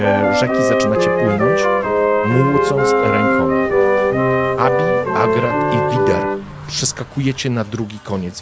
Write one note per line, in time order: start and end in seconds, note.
0.00 0.46 B3
0.00 0.48 D4
0.00 0.47 D5
0.00 0.22 G5
0.22 0.45 F5
0.45 0.92 C4
0.45 0.94 G4
0.45 1.38 C5
0.45 0.91 D#5
0.94 1.38 F3
0.94 1.39 G#4
0.94 1.16 D5
1.16 1.28 D#5
1.28 1.38 F5
1.38 1.84 G3
1.38 1.62 G4
1.38 1.87 B4
1.38 1.82 D5
1.62 1.83 F4
1.82 2.29 G#3
1.82 2.29 D#4
1.82 2.74 C5
1.82 2.29 C5
2.29 2.52 F3
2.29 2.75 F4
2.29 3.20 G#4
2.53 2.76 G3
2.76 2.99 G#3
2.76 3.69 C4
2.76 3.45 F5
2.99 3.21 A#3
3.21 3.67 C4
3.21 5.02 G4
3.48 3.70 D#5
3.69 4.10 G3
3.69 4.15 B3
3.69 4.12 D5
4.10 4.56 C3
4.10 4.59 C4
4.10 4.58 D#5
4.59 5.05 B3
4.59 5.04 B3
4.59 5.05 D5
5.02 5.50 F#3
5.02 5.48 A3
5.02 5.48 A4
5.02 5.94 C5
5.48 5.93 D3
5.48 6.39 D4
5.48 5.97 F#4
5.93 6.39 G3
5.93 6.44 G4
5.93 6.40 B4